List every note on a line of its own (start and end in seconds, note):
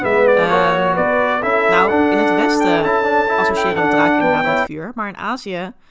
0.00 0.50 G#3
0.00 0.47 B3
0.00 0.50 B4
0.00 0.27 E5
0.27 0.48 D5
0.48 0.96 A#3
0.48 1.41 F#4
0.48 0.94 C#5
0.94 1.43 B3
0.94 1.40 B4
0.94 1.42 D5
1.40 1.89 C#4
1.40 1.88 E4
1.40 4.19 A4
1.40 1.88 E5
1.88 2.82 D4
1.88 2.81 D4
1.88 2.57 F#5
2.59 2.83 G5
2.81 3.74 C#4
2.81 3.03 E4
2.81 3.53 A5
3.03 3.26 D4
3.28 3.74 E4
3.55 3.76 G5
3.74 4.43 D4
3.74 4.20 D4
3.74 4.20 F#5
4.20 4.67 B3
4.20 4.43 B4
4.20 4.67 G5
4.43 4.67 E4
4.43 4.66 C#5